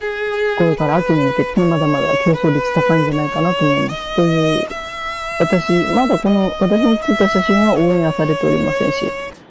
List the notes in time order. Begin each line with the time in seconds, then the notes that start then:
0.00 G#4
0.77 B4
1.57 C#5
2.33 B4
3.12 C#5
3.88 D#5
4.69 E5
6.26 D#5
7.02 E5
7.75 C#5